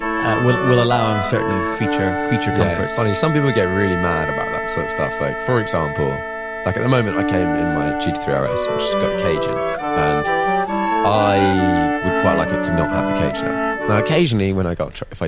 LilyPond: <<
  \new Staff \with { instrumentName = "flute" } { \time 4/4 \tempo 4 = 135 cis''4 d''4 e''4 cis''4 | fis''2 e''2~ | e''1~ | e''1 |
fis''2. d''4~ | d''4 e''4 fis''4 g''4 | a''4 g''4 fis''4 e''4 | d''8 e''2~ e''8 d''4 | }
  \new Staff \with { instrumentName = "oboe" } { \time 4/4 a'2 b'4 a'4~ | a'1~ | a'1~ | a'1~ |
a'2. b'4~ | b'4. cis''8 d''2 | cis''4 b'4 a'2~ | a'4 b'4 a'2 | }
  \new Staff \with { instrumentName = "clarinet" } { \time 4/4 e'4 fis'4 b4 e'4 | d'2 cis'2~ | cis'1~ | cis'1 |
d'2. fis'4 | g'2 a'4 g'4 | e'4 d'2 cis'4 | d'2 cis'4 fis'4 | }
  \new Staff \with { instrumentName = "bassoon" } { \time 4/4 a8 gis8 fis4 gis4 a4 | d2 a2~ | a1~ | a1 |
d'2. b8 a8 | g8 fis8 e4 d4 e8 fis8 | g8 a8 b8 cis'8 d'4 a8 g8 | fis4 g4 a4 d4 | }
>>